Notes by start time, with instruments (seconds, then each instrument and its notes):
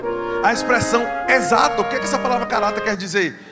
0.00 bassoon A#3, clarinet F4, oboe A#4, flute C#5
0.50 bassoon C4, clarinet D#4, oboe G#4, flute D#5
1.00 clarinet C#4, bassoon C#4, flute F5
1.24 bassoon C4, clarinet F4
1.48 bassoon A#3, clarinet A#4, oboe C#5
1.74 bassoon G#3
1.95 bassoon G3, flute D#5
2.48 bassoon G#3, clarinet G#4, oboe C5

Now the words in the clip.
A expressão exata, o que, é que essa palavra caráter quer dizer?